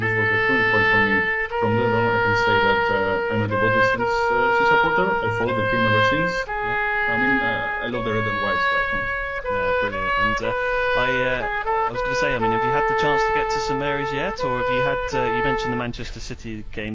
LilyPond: \new Staff \with { instrumentName = "oboe" } { \time 4/4 \tempo 4 = 121 a'2. ais'4~ | ais'2. c''4 | ais'2. c''4~ | c''4 gis'2. |
cis''2. b'4 | cis''4 b'2 gis'8 a'8 | b'4 a'2.~ | a'4 b'4. a'4. | }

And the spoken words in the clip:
this was the turning point for me. From then on, I can say that uh, I'm a devoted Saints uh, supporter. I followed the team ever since. Yep. I mean, uh, I love the red and white stripes. No, brilliant. And uh, I, uh, I was going to say, I mean, have you had the chance to get to St Mary's yet, or have you had? Uh, you mentioned the Manchester City game